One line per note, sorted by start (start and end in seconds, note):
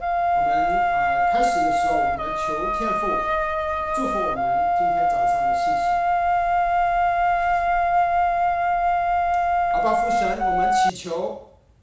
0.00 2.17 F5
2.17 4.35 D#5
4.35 10.35 F5
10.37 10.89 F#5